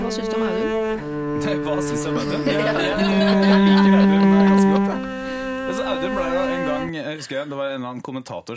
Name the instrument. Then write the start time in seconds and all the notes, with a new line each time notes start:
cello
0.00 A3
0.99 D3
2.95 G3
4.91 C4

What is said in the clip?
Hva syns du om Audun? Hva syns jeg om Audun? Jeg, jeg, jeg, jeg liker Audun ganske godt. Jeg. Altså, Audun ble jo en gang, jeg husker jeg, Det var en eller annen kommentator